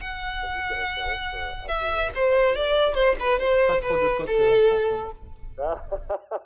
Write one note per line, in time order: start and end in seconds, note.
0.00 1.67 F#5
1.67 2.10 E5
2.15 2.55 C5
2.55 2.94 D5
2.94 3.15 C5
3.19 3.39 B4
3.39 3.81 C5
3.81 4.24 B4
4.27 5.11 A4